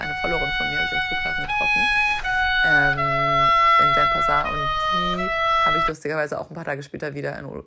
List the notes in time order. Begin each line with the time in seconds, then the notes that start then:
0.01 F#5
1.47 G#5
2.23 F#5
2.96 E5
4.43 D#5
5.17 E5